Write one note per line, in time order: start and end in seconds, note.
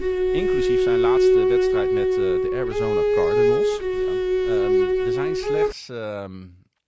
0.00 2.70 F#4
2.70 3.79 G#4
3.80 5.42 F#4
5.42 5.69 G#4